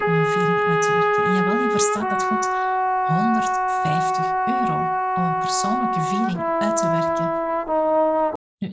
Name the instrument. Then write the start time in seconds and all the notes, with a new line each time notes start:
trombone
0.00 G#4
2.00 F#4
6.34 E4
7.66 D#4